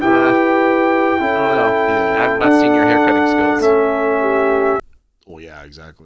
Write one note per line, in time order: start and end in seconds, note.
0.00 1.20 E4
0.00 1.19 G4
0.00 1.21 B4
0.00 2.40 G5
1.19 2.40 C#4
1.19 2.39 E4
1.19 4.20 A4
2.40 3.58 D4
2.40 3.60 D4
2.40 3.60 F#5
3.58 4.79 A3
3.58 4.80 C#4
3.58 4.80 E5
4.20 4.80 G4